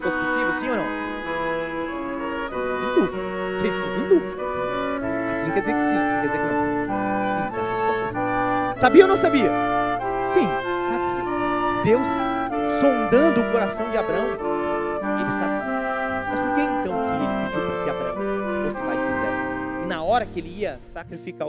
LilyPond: <<
  \new Staff \with { instrumentName = "flute" } { \time 4/4 \tempo 4 = 96 b'2. cis''4 | dis''4 cis''2 d''4 | e''8. g''16 fis''8 g''8 a''4 g''4 | a''4 g''4 e''4 f''4 |
g''4 a''4 ais''4 a''8 g''8 | f''4 e''2 d''4~ | d''4 e''4 g''4 f''8 e''8 | d''2 c''2 | }
  \new Staff \with { instrumentName = "oboe" } { \time 4/4 fis'4 gis'2~ gis'8 ais'8 | b'4 ais'2 b'4 | a'2. b'4 | cis''4 d''4 e''4 d''4 |
c''2 d''4 e''4 | d''2 cis''4 a'4 | g'2. c''4~ | c''4 b'4 g'2 | }
  \new Staff \with { instrumentName = "clarinet" } { \time 4/4 dis'2 e'2 | fis'1 | e'4 d'2. | a'4 d'4 a'2 |
g'4 f'2 e'4 | a'4 ais'4 a'8 g'8 f'4 | d'4 c'4 d'4 c'4 | a'4 g'8 f'8 dis'2 | }
  \new Staff \with { instrumentName = "bassoon" } { \time 4/4 b4 gis4 e4 cis4 | b,4 fis2 b8 cis'8~ | cis'4 d'4 d4 g4 | a4 b4 cis'4 d'4 |
e'4 f'4 d'4 cis'4 | d'4 g4 a4 d4 | g4 c'4 b4 a8 g8 | f4 g4 c2 | }
>>